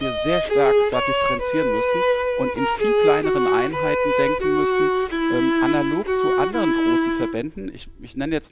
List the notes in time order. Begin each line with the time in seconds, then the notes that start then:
0.00 D#5
0.49 G#4
0.92 C#5
1.39 B4
2.55 A#4
2.78 G#4
3.23 F#4
3.72 B4
4.40 F#4
5.10 E4
6.06 F#4
6.52 E4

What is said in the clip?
wir sehr stark da differenzieren müssen und in viel kleineren Einheiten denken müssen, ähm, analog zu anderen großen Verbänden. Ich, ich nenne jetzt